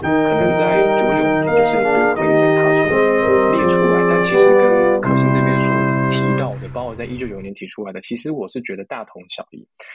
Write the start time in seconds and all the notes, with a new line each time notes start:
0.00 D#3 D#4 A#4 G5
0.39 F3
0.73 G3
1.08 D#3
1.46 A#3 F5
1.80 D4 G#4
2.15 D#3 D#4 G4 D#5
2.88 G#3 C4 C5
3.22 G3 A#4
3.57 F3 G#4 D5
4.28 G3 B3 G4
4.66 F4
5.01 C3 G3 E4 C5